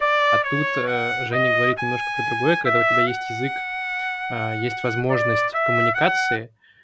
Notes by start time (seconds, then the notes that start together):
0.00 D5
0.43 C#5
0.87 F#5
1.32 D#5
1.76 G#5
2.64 E5
3.07 F#5
5.09 D5
5.53 E5
5.94 F#5